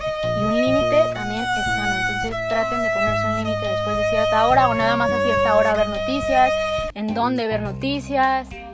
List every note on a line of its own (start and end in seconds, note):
0.00 1.14 D#5
1.14 2.30 F#5
2.31 3.44 E5
3.44 4.58 D#5
4.58 5.74 C#5
5.75 6.90 D#5